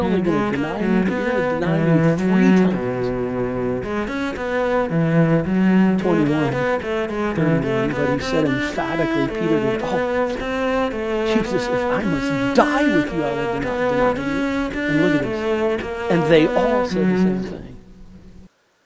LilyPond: \new Staff \with { instrumentName = "cello" } { \time 4/4 \tempo 4 = 110 fis8 gis8 ais8 fis8 b4 e4 | fis4 b,2 gis8 cis'8 | b4 e4 fis4 gis8 ais8 | b8 a8 gis8 e8 a8 b8 c'8 d'8 |
e'4 a4 b4 c'4 | a4 b4 cis'4 d'4 | ais4 b4 cis'4 d'4 | a4 ais4 b4 fis4 | }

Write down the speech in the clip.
only going to deny me, but you're going to deny me three times. 21, 31, but he said emphatically, Peter did, Oh, Jesus, if I must die with you, I will not deny you. And look at this. And they all said the same thing.